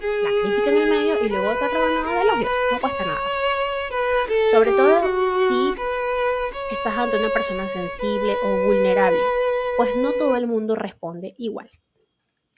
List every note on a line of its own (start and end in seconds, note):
0.00 1.30 G#4
1.30 2.04 B4
2.05 2.42 A#4
2.43 2.80 B4
2.81 3.90 C#5
3.90 4.27 B4
4.28 4.64 A4
4.64 5.01 G4
5.01 5.75 F#4
5.77 6.51 B4
6.53 7.99 C#5
7.99 10.39 B4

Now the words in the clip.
la crítica en el medio y luego otra rebanada de elogios, no cuesta nada. Sobre todo si estás ante una persona sensible o vulnerable, pues no todo el mundo responde igual.